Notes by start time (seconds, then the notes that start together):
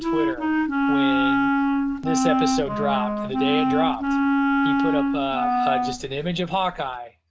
0.00 E4
0.37 D#4
0.67 C#4
2.01 C4
2.63 G#3
3.30 C4
3.99 C#4
5.30 B3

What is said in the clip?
Twitter when this episode dropped, the day it dropped, he put up uh, uh, just an image of Hawkeye